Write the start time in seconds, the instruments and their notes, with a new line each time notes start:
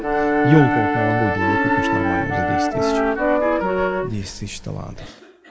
0.00 bassoon D3, clarinet D4, oboe A4, flute F#5
0.93 bassoon D4
1.34 bassoon C#4, clarinet E4, flute A5
1.57 clarinet D4
1.79 clarinet E4
2.02 flute G5
2.28 clarinet D4, bassoon D4, flute F#5
2.71 bassoon A3, clarinet C#4, flute E5
2.95 oboe G4
3.15 bassoon B3, clarinet D4, oboe F#4, flute D5
3.40 clarinet E4, oboe G#4
3.59 bassoon F#3, clarinet F#4, oboe A#4, flute C#5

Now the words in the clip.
Елку вот новогоднюю не купишь нормальную за 10 тысяч. 10 тысяч талантов.